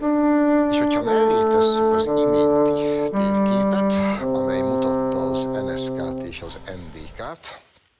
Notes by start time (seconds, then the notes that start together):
0.00 D4
1.04 A3
2.04 D3
3.12 G3
4.17 C3